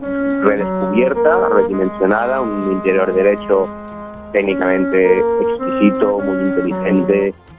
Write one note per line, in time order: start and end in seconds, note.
0.00 0.56 C#4
0.58 1.13 F#3
1.13 1.69 A#3
1.71 4.46 G#3
4.46 5.02 C#4
5.03 5.58 A#3
5.58 6.13 C4
6.17 6.68 C#4
6.68 7.24 F#3